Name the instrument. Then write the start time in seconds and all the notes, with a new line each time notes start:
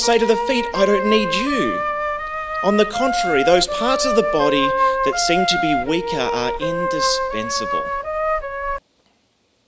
flute
0.01 A#4
0.73 C5
1.46 D5
2.18 D#5
2.92 F5
3.67 D5
4.39 C5
5.12 F5
5.85 A#4
6.60 C5
7.29 C#5
8.03 D#5
8.41 C#5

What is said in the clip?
say to the feet, I don't need you. On the contrary, those parts of the body that seem to be weaker are indispensable.